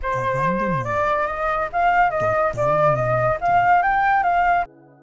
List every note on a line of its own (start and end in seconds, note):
0.02 0.84 C5
0.84 1.26 D5
1.26 1.69 D#5
1.72 2.10 F5
2.10 2.52 D#5
2.56 2.95 D5
2.95 3.37 D#5
3.40 3.82 F5
3.82 4.23 G5
4.23 4.65 F5